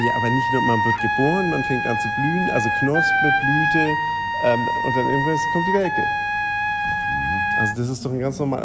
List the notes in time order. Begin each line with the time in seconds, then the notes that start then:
0.00 A#5
0.97 G#5
2.93 G5
3.40 G#5
3.86 A#5
5.82 G#5